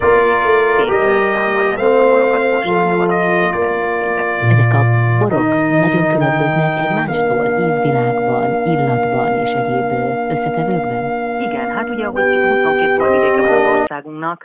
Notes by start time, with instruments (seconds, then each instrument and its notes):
0.00 tuba A#3, trombone F4, horn A#4, trumpet D5
0.44 tuba A3
0.87 tuba G3, trombone G4, trumpet D#5
1.76 tuba A3, trombone C4, horn C5, trumpet F5
2.63 tuba F3, trombone F4, horn A4
3.10 trumpet D#5
3.52 tuba A#3, horn A#4, trumpet D5
4.41 tuba A#2
5.29 tuba D#3, trombone D#4, trumpet D#5
6.19 trumpet G5
7.05 tuba A#3, trombone D4, trumpet F5
12.12 tuba B3, horn G4, trumpet G5
12.99 trombone C4, tuba C4, trumpet D#5
13.47 tuba A#3, trombone D4